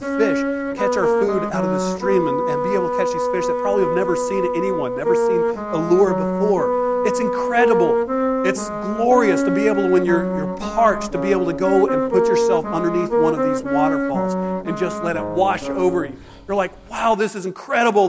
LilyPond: \new Staff \with { instrumentName = "bassoon" } { \time 4/4 \tempo 4 = 119 cis'4. b8 ais8 gis8 fis4 | b1~ | b2 ais4 gis4 | fis4 b2 ais4 |
c'4 gis4 cis'2 | fis4 gis4 cis4 cis'8 c'8 | ais4 gis4 ais8 c'8 cis'4 | fis4 gis4 gis,4 cis4 | }